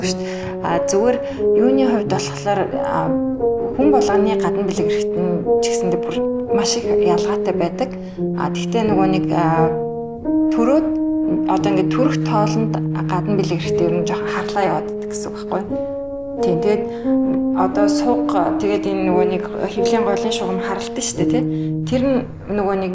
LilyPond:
\new Staff \with { instrumentName = "tuba" } { \time 4/4 \tempo 4 = 88 fis4 cis'4 gis4 cis4 | cis'8 c'8 ais8 gis8 g4 gis4 | ais4 b8 ais8 gis4 fis4 | f4 dis4 ais4 dis'4~ |
dis'4 dis2. | gis2. cis'4 | ais4 c'4 d'4 dis'4 | gis4 ais2 dis4 | }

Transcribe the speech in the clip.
үг шүү дээ. А зүгээр юуны хувьд болохоор хүн болгоны гадна бэлэг хэрэгтэн ч гэсэндээ бүр маш их ялгаатай байдаг. А тэгтээ нөгөө нэг төрөөд одоо ингээд төрөх тоолонд гадна бэлэг хэрэгтэй ер нь жоохон харлаа яваад идэх гэсэн үг байхгүй. Тийм тэгээд одоо сууг тэгээд энэ нөгөө нэг хөвлийн голын шугам харалтан шүү дээ тий. Тэр нь нөгөө нэг